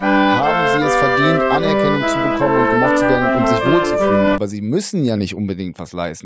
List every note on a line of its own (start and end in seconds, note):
0.00 0.37 G3
0.00 0.41 D4
0.00 0.42 B4
0.00 0.39 G5
0.40 0.79 A3
0.40 0.81 A4
0.40 0.80 C5
0.40 1.18 F5
0.79 1.19 B3
0.79 1.99 G4
0.79 1.40 D5
1.18 1.61 C4
1.18 1.58 E5
1.40 1.59 C5
1.59 1.99 G3
1.59 2.39 B4
1.59 1.99 D5
1.99 2.39 G#3
1.99 2.79 E4
1.99 2.38 E5
2.38 2.80 A3
2.38 3.00 A4
2.38 2.78 C5
2.80 3.20 B3
2.80 3.20 D4
2.80 3.20 D5
3.00 3.36 G4
3.20 3.40 C4
3.20 3.61 C4
3.20 3.59 E5
3.36 3.60 A3
3.36 3.96 C5
3.59 3.80 F3
3.59 3.98 F4
3.59 4.38 D5
3.80 3.98 D3
3.98 4.38 G3
3.98 4.18 G4
3.98 4.38 B4
4.18 4.38 D4